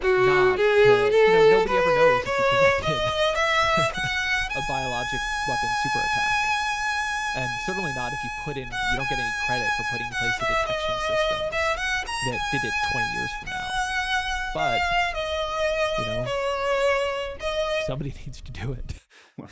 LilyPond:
\new Staff \with { instrumentName = "violin" } { \time 4/4 \tempo 4 = 107 fis'4 gis'4 a'4 b'4 | cis''4 dis''4 e''4 fis''4 | gis''1~ | gis''2.~ gis''8 fis''8 |
gis''2 fis''8 e''8 dis''4~ | dis''8 e''8 fis''8 ais''8 gis''2 | fis''2 f''4 dis''4~ | dis''4 cis''2 dis''4 | }